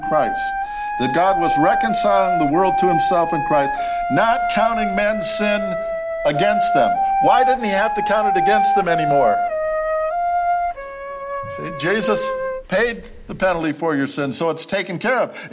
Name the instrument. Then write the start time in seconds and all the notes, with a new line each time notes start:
flute
0.00 G5
0.63 G#5
1.26 G5
1.87 F5
2.51 G5
3.13 G#5
3.76 F5
5.05 E5
6.32 F5
6.94 G5
7.58 G#5
8.21 G5
8.86 F5
9.49 D#5
10.10 F5
10.75 C#5
12.00 C5